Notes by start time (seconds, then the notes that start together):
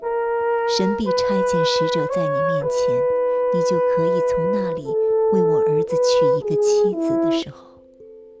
0.01 A#4
1.04 B4
2.09 C#5
2.62 B4
4.85 A4
5.88 B4
6.41 G#4
6.91 E4